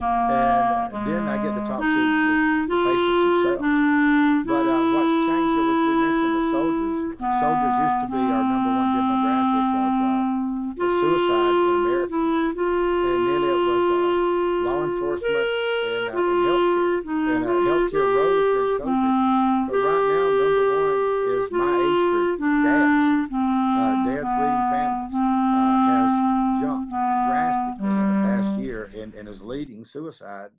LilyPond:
\new Staff \with { instrumentName = "clarinet" } { \time 4/4 \tempo 4 = 67 ais4 gis4 dis'4 f'4 | d'4 e'2. | b4 c'2. | f'4. e'8 f'2~ |
f'4 ais'4 f'4 dis'8 f'8 | g'4 c'4 g'2 | f'4 d'4 c'4 b4 | c'2 b4 g4 | }